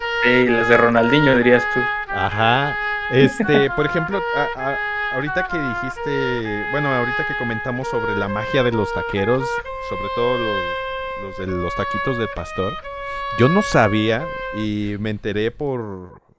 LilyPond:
\new Staff \with { instrumentName = "oboe" } { \time 4/4 \tempo 4 = 131 ais'4 gis'4 ais'4 gis'4~ | gis'8 g'8 gis'2~ gis'8 fis'8 | f'4 ais'4 gis'4. fis'8 | f'4 ais'4 gis'2~ |
gis'4 ais'4 c''4 ais'4 | gis'8 ais'8 c''2.~ | c''4 cis''2 dis''4 | cis''2. c''4 | }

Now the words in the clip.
Sí, las de Ronaldinho, dirías tú. Ajá. Este, por ejemplo, a, a, ahorita que dijiste, bueno, ahorita que comentamos sobre la magia de los taqueros, sobre todo los, los de los taquitos del pastor, yo no sabía y me enteré por,